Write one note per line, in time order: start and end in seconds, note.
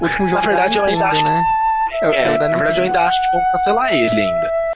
0.00 0.94 G#5
0.94 1.89 A5
1.90 2.85 E5
2.85 3.81 F#5
3.81 4.73 E5